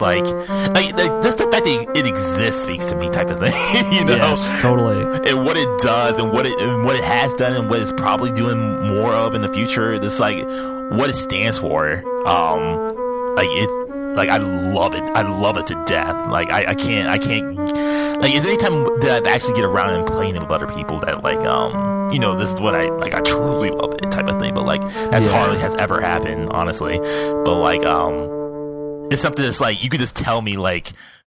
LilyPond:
\new Staff \with { instrumentName = "bassoon" } { \time 4/4 \tempo 4 = 65 f8 g8 a8 ais8 c'4 f4 | g4 c'4 b8 a8 b4 | c'1~ | c'4 b8 a8 b4 cis'4 |
dis'4 e'4 cis'4 d'4 | ais4 b8 a8 gis4 a8 g8 | fis8 e8 d4 g4 a4 | a,4 d2. | }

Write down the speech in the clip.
like like, like just the fact that it exists speaks to me type of thing, you know. yes, totally. And what it does, and what it and what it has done, and what it's probably doing more of in the future. It's like what it stands for. Um, like it, like I love it. I love it to death. Like I, I can't, I can't. Like is there any time that I actually get around and playing it with other people that like, um, you know, this is when I like I truly love it type of thing. But like that's Yeah. hardly has ever happened, honestly. But like, um, it's something that's like you could just tell me like